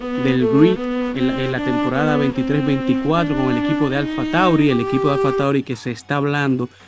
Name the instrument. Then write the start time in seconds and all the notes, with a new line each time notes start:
viola
0.00 B3
0.40 A3
0.76 B3
1.16 C4
1.57 D4
1.92 B3
2.33 C4
3.15 D4
3.90 D#4
4.69 G4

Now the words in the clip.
del grid en la, en la temporada 23-24 con el equipo de Alfa Tauri, el equipo de Alfa Tauri que se está hablando